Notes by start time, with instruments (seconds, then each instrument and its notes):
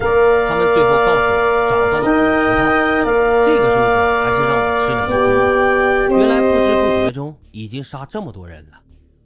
0.00 tuba A#3, horn A#4, viola D5, clarinet F5
2.03 tuba D#4, viola D#5, clarinet G5
3.03 tuba A#3, viola D5, clarinet F5
5.07 tuba B3, horn G4, clarinet G5
6.08 tuba C4, viola C5, clarinet D#5